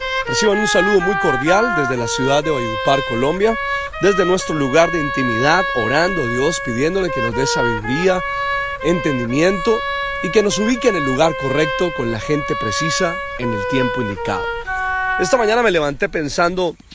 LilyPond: \new Staff \with { instrumentName = "oboe" } { \time 4/4 \tempo 4 = 123 c''8 ais'8 gis'4 g'4 f'4 | ais'4 c''2 cis''4 | dis''4 cis''2.~ | cis''2~ cis''8 c''8 ais'4 |
gis'8 cis''4. c''4 cis''4~ | cis''4. c''8 cis''4 c''4~ | c''4 cis''2~ cis''8 b'8~ | b'4 ais'4 fis'2 | }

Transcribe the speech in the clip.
Reciban un saludo muy cordial desde la ciudad de Valledupar, Colombia, desde nuestro lugar de intimidad, orando a Dios, pidiéndole que nos dé sabiduría, entendimiento y que nos ubique en el lugar correcto con la gente precisa en el tiempo indicado. Esta mañana me levanté pensando